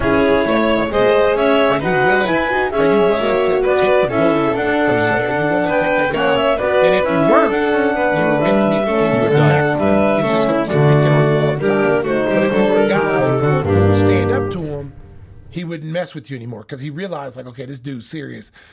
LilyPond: <<
  \new Staff \with { instrumentName = "clarinet" } { \time 4/4 \tempo 4 = 132 cis''2 dis''4 e''4 | fis''4 gis''4 e''2 | d''4 e''4 fis''2~ | fis''8 g''4 fis''8 e''8 d''4 e''8~ |
e''8 fis''2 e''4.~ | e''8 fis''4 e''2 d''8~ | d''4. ais'4 c''4. | ais'4 a'4 g'2 | }
  \new Staff \with { instrumentName = "violin" } { \time 4/4 gis'4 cis''4 c''4 cis''4 | b'2 cis''2 | b'4 a'2.~ | a'8 b'4 cis''4 b'4. |
a'4. b'2 a'8~ | a'4. b'4 a'8 e'8 fis'8~ | fis'4. g'4 fis'8 g'8 a'8~ | a'8 g'4 fis'8 d'2 | }
  \new Staff \with { instrumentName = "horn" } { \time 4/4 e'2 gis'2 | fis'4 e'8 fis'8 gis'4 fis'4~ | fis'4 e'4 d'2~ | d'4. cis'4 fis'4 e'8~ |
e'8 d'2. cis'8~ | cis'8 d'2 cis'4 a8~ | a4. d'4 dis'4 d'8~ | d'8 dis'4 d'16 c'16 ais2 | }
  \new Staff \with { instrumentName = "double bass" } { \time 4/4 cis'4 a4 gis4 cis'4 | dis'4 e'8 dis'8 cis'4 ais4 | b4 cis'4 d'2~ | d'8 b4 ais4 b4 cis'8~ |
cis'8 d'8 cis'8 b8 a8 g4 a8~ | a8 d4 g4 a4 d8~ | d4. g8 ais8 a8 g8 fis8 | g8 dis8 c8 d8 g,2 | }
>>